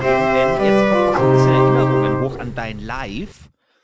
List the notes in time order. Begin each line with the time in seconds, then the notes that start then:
0.00 C4 G4 C5 E5
0.57 G3 B4 D5
0.89 F4
1.15 C3 D#4 G4 C5